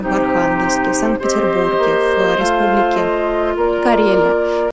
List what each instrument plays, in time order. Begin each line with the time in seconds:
0.00 bassoon C3, clarinet D#4, oboe G4, flute C5
1.18 bassoon C4, clarinet G4, oboe C5, flute D#5
1.78 bassoon A#3
2.38 bassoon A3, clarinet F4, flute F5
2.95 flute D#5
3.56 bassoon A#3, oboe A#4, flute D5